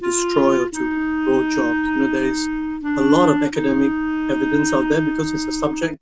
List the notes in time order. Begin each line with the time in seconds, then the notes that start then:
0.00 F4
0.72 D#4
2.81 D4
3.52 D#4